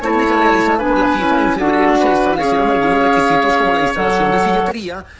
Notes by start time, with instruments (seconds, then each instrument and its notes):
0.00 bassoon A3, clarinet E4, oboe C#5, flute A5
0.78 bassoon B3, clarinet D4, oboe B4, flute G#5
1.17 bassoon C#4, clarinet E4
1.58 bassoon D4, clarinet F#4, oboe A4, flute F#5
1.99 oboe B4
2.34 bassoon C#4, clarinet G#4, oboe C#5, flute F5
3.95 bassoon F#3, clarinet A4, flute F#5